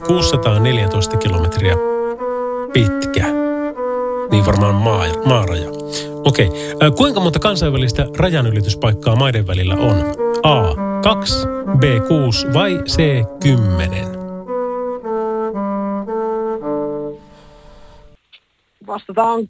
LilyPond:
\new Staff \with { instrumentName = "bassoon" } { \time 4/4 \tempo 4 = 112 e4 a2 ais4 | b4 cis'4 d'4 b4 | g4 a4 d2~ | d1~ |
d2 d'4 ais8 a8 | g4 c'8. g16 c'4 cis'4 | cis4 fis2 b4 | a4 g4 a4 d4 | }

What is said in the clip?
614 kilometriä pitkä. Niin varmaan maa, maaraja. Okei. Kuinka monta kansainvälistä rajanylityspaikkaa maiden välillä on? A. 2, B. 6 vai C. 10? Vastataan